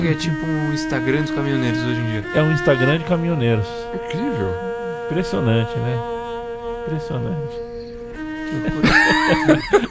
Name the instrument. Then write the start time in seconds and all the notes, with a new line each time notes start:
cello
0.00 D#4
2.23 F4
2.96 A#3
8.14 D#4